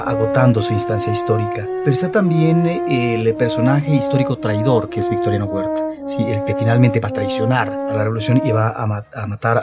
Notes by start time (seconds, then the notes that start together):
0.03 C#4
0.54 F4
1.60 F#4
2.17 F4
3.27 D#4
3.79 C#4
4.33 D#4
4.87 F4
5.40 D#4
5.95 C#4
7.03 C4
7.56 C#4
8.12 D#4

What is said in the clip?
agotando su instancia histórica. Pero está también eh, el personaje histórico traidor, que es Victoriano Huerta, ¿sí? el que finalmente va a traicionar a la revolución y va a, ma- a matar